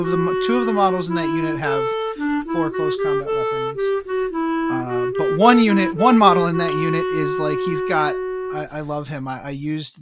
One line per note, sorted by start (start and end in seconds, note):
0.00 1.05 F#4
1.05 1.59 E4
1.62 2.16 A4
2.16 2.43 D4
2.44 2.70 E4
2.70 2.96 F#4
2.96 3.23 G4
3.24 3.74 A4
3.74 4.01 G4
4.05 4.29 F#4
4.29 4.84 E4
4.85 5.12 F#4
5.12 5.38 G4
5.38 5.65 A4
5.66 5.93 E4
5.95 6.21 A4
6.21 6.48 G4
6.50 8.66 F#4